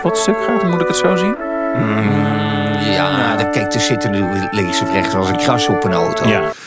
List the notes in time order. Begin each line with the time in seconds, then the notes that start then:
0.00 A3 A4 C#5 E5
0.36 G4
0.67 B3 F#4 B4 D5
1.34 C#4 E4 A4 E5
2.02 D4 F#5
4.19 G5
4.53 C#4 E4 A5
5.20 D4 F#5
5.52 A4 D5
5.84 A3 C#5 E5
6.18 G4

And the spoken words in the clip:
wat stuk gaat? Moet ik het zo zien? Mm, ja, kijk, er zitten nu links of rechts als een kras op een auto. Ja.